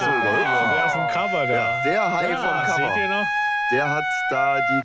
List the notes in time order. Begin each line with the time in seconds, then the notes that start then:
0.00 G#5
0.45 F#5
0.93 F5
2.41 F#5
2.88 G#5
3.85 F#5
4.34 F5